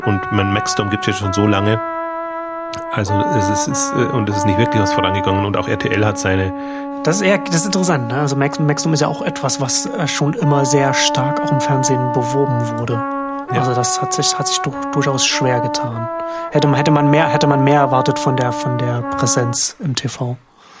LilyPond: \new Staff \with { instrumentName = "trombone" } { \time 4/4 \tempo 4 = 98 fis'2 e'2~ | e'4 d'4 cis'4 d'4~ | d'4 cis'2.~ | cis'1~ |
cis'4 d'2.~ | d'4 cis'4 fis'2 | cis'4 d'4 e'4 d'4~ | d'2. cis'4 | }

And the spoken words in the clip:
Und mein Maxstorm gibt es ja schon so lange. Also es ist, ist äh, und es ist nicht wirklich was vorangegangen und auch RTL hat seine. Das ist eher, das ist interessant. Ne? Also Max, Maxstorm ist ja auch etwas, was äh, schon immer sehr stark auch im Fernsehen beworben wurde. Ja. Also das hat sich hat sich durch, durchaus schwer getan. Hätte man hätte man mehr hätte man mehr erwartet von der von der Präsenz im TV.